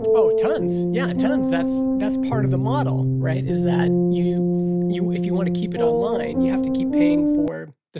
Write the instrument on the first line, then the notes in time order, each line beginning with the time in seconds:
tuba
0.00 A3
0.57 F3
1.14 C4
2.31 C3
3.46 F3
5.75 A#3
6.34 C4
6.90 D4